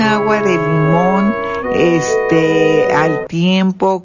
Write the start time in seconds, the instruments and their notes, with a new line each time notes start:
0.00 tuba C#3, trombone E4, horn G#4, trumpet C#5
0.83 tuba C#4
1.24 horn A#4
1.61 tuba B3, trombone F#4, horn B4, trumpet D#5
2.06 tuba A3
2.44 tuba G#3, trombone B3
2.85 tuba F#3, horn A4